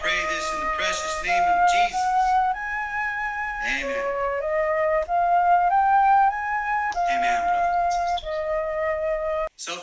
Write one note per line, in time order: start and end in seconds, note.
0.00 1.25 D#5
1.26 1.89 F5
1.90 2.53 F#5
2.53 3.79 G#5
3.80 4.40 C#5
4.40 5.04 D#5
5.07 5.70 F5
5.70 6.29 G5
6.29 6.92 G#5
6.94 8.20 F5
8.22 9.47 D#5